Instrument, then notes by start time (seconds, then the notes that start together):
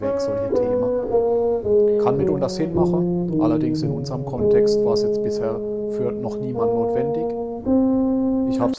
tuba
0.01 C#4
0.53 B3
1.10 A#3
1.63 G#3
2.18 F#3
2.74 F3
3.28 D#3
3.81 C#3
4.37 G#3
6.55 A#3
7.65 C4